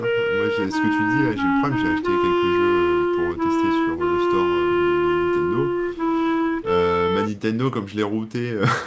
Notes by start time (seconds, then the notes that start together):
0.00 A#4
0.69 D#4
1.34 C#4
1.68 D#4
2.02 F4
3.35 E4
3.97 F4
5.95 E4
6.62 A4